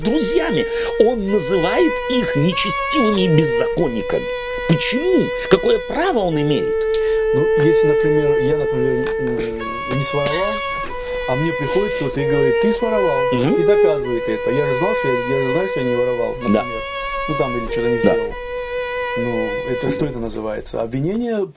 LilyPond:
\new Staff \with { instrumentName = "viola" } { \time 4/4 \tempo 4 = 95 ais'2 b'2 | cis''4 ais'4 b'2~ | b'2 a'2~ | a'2.~ a'16 cis''8.~ |
cis''4~ cis''16 b'2 ais'8.~ | ais'16 b'4 gis'4 b'4.~ b'16~ | b'2 cis''2 | ais'4 b'2. | }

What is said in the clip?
друзьями. Он называет их нечестивыми и беззаконниками. Почему? Какое право он имеет? Ну, если, например, я, например, не своровал, а мне приходит кто-то и говорит, ты своровал, угу. и доказывает это. Я же знал, что я, я же знаю, что я не воровал, например. Да. Ну там или что-то не сделал. Да. Ну, это что это называется? Обвинение,